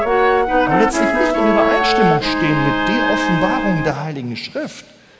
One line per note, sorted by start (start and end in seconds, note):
0.00 0.47 A#3
0.00 0.45 F#4
0.00 0.43 C#5
0.00 0.92 F#5
0.45 0.69 B3
0.45 0.89 D#4
0.45 0.69 B4
0.69 0.90 C4
0.69 0.91 A4
0.89 1.12 C#4
0.89 1.11 E4
0.89 1.33 G#4
0.89 1.76 E5
1.11 1.34 B3
1.11 1.32 D#4
1.32 2.20 A3
1.32 1.75 E4
1.32 2.19 C#5
1.76 2.20 A4
1.76 2.20 F#5
2.20 3.92 G#3
2.20 3.92 D#4
2.20 3.92 C5
2.20 3.92 G#5